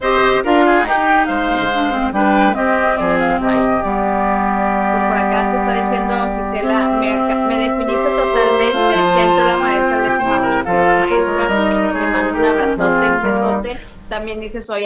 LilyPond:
<<
  \new Staff \with { instrumentName = "flute" } { \time 4/4 \tempo 4 = 141 dis''4 f''4 g''4 f''4~ | f''4 g''4 dis''4 d''8 f''8 | dis''4 d''2.~ | d''2.~ d''8 e''8~ |
e''1~ | e''8 f''8 a''4. g''4.~ | g''4 f''4 cis''4 dis''4 | cis''8 c''8 ais'4 gis'4 ais'4 | }
  \new Staff \with { instrumentName = "oboe" } { \time 4/4 c''4 ais'8 gis'8 g'4 c''4~ | c''4 b'4 g'4 gis'4 | g'1~ | g'1~ |
g'2~ g'8 c''4.~ | c''2.~ c''8 g'8 | c''8 ais'8 a'4 ais'2 | gis'4 g'4 f'4. dis'8 | }
  \new Staff \with { instrumentName = "clarinet" } { \time 4/4 g'4 f'4 dis'2 | d'8 c'8 d'4 c'2~ | c'4 b2.~ | b2.~ b8 c'8~ |
c'2~ c'8 g'4.~ | g'8 f'2.~ f'8 | e'4 f'2 dis'4~ | dis'4. cis'8 c'4 ais4 | }
  \new Staff \with { instrumentName = "bassoon" } { \time 4/4 c'4 d'4 dis'4 gis4~ | gis4 g4 c'4 f4 | c4 g2.~ | g2.~ g8 c'8~ |
c'2.~ c'8 ais8~ | ais8 a8 f4. c'4. | c4 f4 ais8 gis8 g4 | gis4 dis4 f4 g4 | }
>>